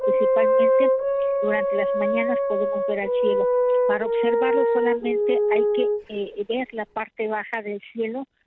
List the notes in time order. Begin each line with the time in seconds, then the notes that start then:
0.00 C5
0.99 C#5
3.02 B4
4.00 A#4
5.02 G#4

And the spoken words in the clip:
Principalmente durante las mañanas podemos ver al cielo. Para observarlo solamente hay que eh, ver la parte baja del cielo,